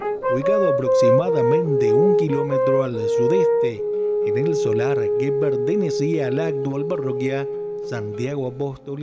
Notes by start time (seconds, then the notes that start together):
0.00 G#4
0.22 C5
0.41 C#5
0.83 C5
1.24 A#4
1.65 G#4
2.28 A#4
2.48 C5
2.93 A#4
3.75 G#4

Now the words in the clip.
ubicado aproximadamente un kilómetro al sudeste, en el solar que pertenecía a la actual parroquia Santiago Apóstol